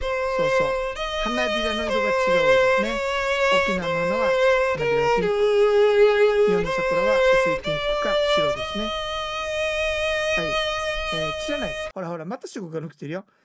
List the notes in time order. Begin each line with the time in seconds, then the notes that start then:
0.01 C5
0.95 D#5
1.88 C5
2.83 C#5
3.82 C5
4.77 A#4
5.21 G#4
6.64 C5
7.64 D5
8.56 D#5